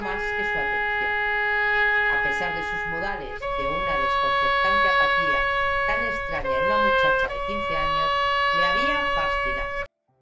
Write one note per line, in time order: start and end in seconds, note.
0.00 3.41 G#4
3.41 6.41 C#5
6.43 7.28 C5
7.28 9.85 C#5